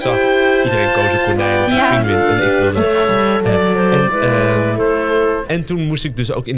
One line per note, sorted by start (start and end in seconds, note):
0.00 0.69 E4
0.00 0.67 G4
0.00 1.36 C5
0.00 0.66 G5
0.66 1.70 F4
0.66 1.36 F4
0.66 1.34 A5
1.36 1.70 B3
1.36 1.70 D5
1.36 2.02 G5
1.70 2.06 C#4
1.70 2.04 E4
1.70 2.04 E5
2.02 2.74 D4
2.02 2.38 F4
2.02 2.39 A4
2.02 2.70 F5
2.38 2.72 G4
2.38 2.73 B4
2.74 3.08 A3
2.74 4.09 A4
2.74 3.42 C#5
2.74 3.42 E5
3.08 3.39 G3
3.39 4.08 F#3
3.39 3.75 D5
3.39 4.78 D5
3.75 4.09 C5
4.09 4.75 G#3
4.09 5.45 E4
4.09 4.76 B4
4.75 5.43 A3
4.75 5.44 A4
4.75 5.46 C5